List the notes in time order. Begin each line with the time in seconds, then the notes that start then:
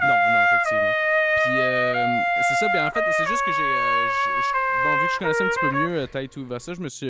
0.00 F5
0.65 D#5
1.94 F5
2.94 D#5
3.25 C#5
4.53 C5
5.23 A#4
5.56 C5
5.72 C#5